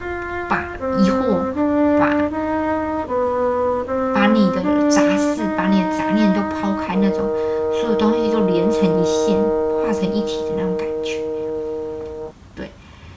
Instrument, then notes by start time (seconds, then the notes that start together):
bassoon
0.00 F4
0.79 C4
1.54 D4
2.30 D#4
3.07 B3
3.86 C4
4.62 D4
5.37 D#4
6.91 D#3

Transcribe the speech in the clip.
把疑惑。把把你的杂事、把你的杂念都抛开，那种所有东西就连成一线、化成一体的那种感觉。对，